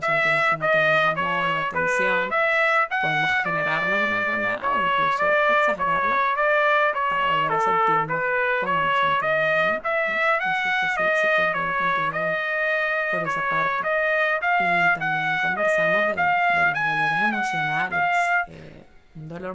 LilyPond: \new Staff \with { instrumentName = "trumpet" } { \time 4/4 \tempo 4 = 104 e''4 dis''4 cis''4 b'4 | e''4 fis''4 d''2 | cis''4 d''4 cis''4 d''4 | cis''4 a'4 b'4 cis''4 |
dis''4 e''4 fis''4 dis''4 | cis''4 dis''2 cis''4 | dis''4 f''4 fis''4 dis''4 | f''4 gis''4 fis''4 f''4 | }